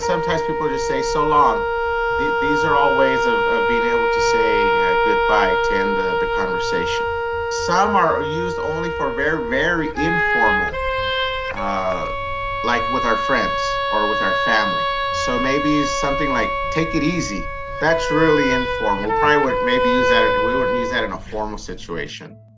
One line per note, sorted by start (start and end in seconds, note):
0.00 9.93 A#4
9.95 10.72 G#4
10.72 11.53 C5
11.55 17.83 C#5
17.87 19.08 B4
19.08 19.47 A4
19.47 21.10 B4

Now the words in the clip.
sometimes people just say so long. Th- these are all ways of, of being able to say uh, goodbye to end the, the conversation. Some are used only for very, very informal, uh, like with our friends or with our family. So maybe something like "take it easy." That's really informal. We probably wouldn't maybe use that. We wouldn't use that in a formal situation.